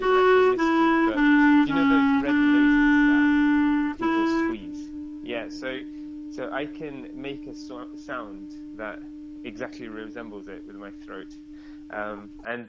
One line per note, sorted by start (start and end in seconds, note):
0.00 0.56 F#4
0.56 1.12 E4
1.13 1.67 D4
1.67 2.24 C#4
2.24 3.94 D4
3.99 4.54 E4
4.54 12.45 D4